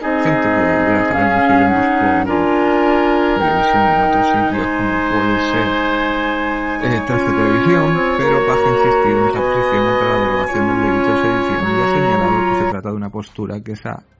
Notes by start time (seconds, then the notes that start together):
0.00 C4 D#4 G#4 D#5
1.11 C#4 F5
1.67 D#4 F#5
2.25 D4 F4 A#4 G#5
3.40 D#4 G5
4.50 G#3 C5 G#5
6.79 C#5
7.07 C#4 F4
7.93 C4
8.20 A#3 F#4 A#5
9.33 B3 D#5 G#5
10.46 F4 C#5
10.53 C#4
11.60 F#3 F#4 A#5
12.18 F4